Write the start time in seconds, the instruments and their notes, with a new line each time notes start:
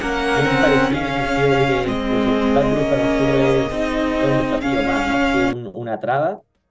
0.00 cello A#3, viola C#4, violin A#4 F#5
0.45 cello C4
0.92 cello C#4, violin G#4 F5
1.83 cello G#3, viola C4, violin D#5
2.76 cello A#3, viola C#4
3.70 cello C4, viola D#4
4.60 viola C#4, cello C#4, violin F5